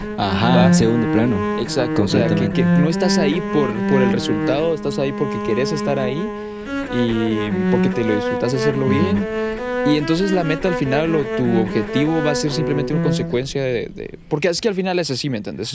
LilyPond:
\new Staff \with { instrumentName = "cello" } { \time 4/4 \tempo 4 = 144 gis8 g8 f4 dis4 gis4 | dis4 e4 f4 g4 | gis4 g4 dis4 gis4~ | gis1 |
cis'8 b8 ais8 gis8 fis4 b4~ | b8 a8 gis4 a4 b4 | e'8 dis'8 cis'8 b8 a8 gis8 a8 fis8 | gis8 a8 b4 b,4 e4 | }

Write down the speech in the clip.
Ajá, ¿va? segundo plano. Exacto, o sea, que, que no estás ahí por, por el resultado, estás ahí porque querés estar ahí y porque te lo disfrutas hacerlo bien. Y entonces la meta al final o tu objetivo va a ser simplemente una consecuencia de... de- porque es que al final es así, ¿me entiendes?